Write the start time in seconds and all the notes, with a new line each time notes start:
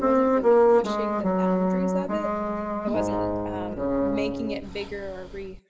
0.00 C4
0.42 A#3
0.83 G#3
1.22 F#3
2.07 G#3
2.93 G#2
3.75 C#3